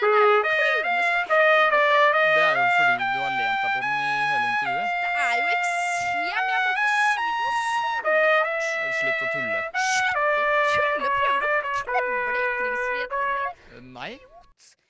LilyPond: \new Staff \with { instrumentName = "trumpet" } { \time 4/4 \tempo 4 = 142 gis'4 dis''4 f''4 dis''4 | d''4 dis''4 f''4 g''4~ | g''4 gis''2 f''4~ | f''2. fis''4 |
gis''4 ais''2 dis''4 | e''2. fis''4 | d''2 cis''4 d''8 cis''8 | b'2. cis''4 | }